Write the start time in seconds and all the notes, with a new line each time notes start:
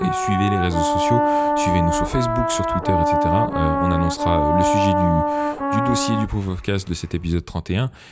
0.00 F#4
0.70 D4
2.12 E4
2.82 D4
3.49 C#4
4.17 D4
5.58 C#4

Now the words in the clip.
Et suivez les réseaux sociaux, suivez-nous sur Facebook, sur Twitter, etc. Euh, on annoncera le sujet du, du dossier du Proof of Cast de cet épisode 31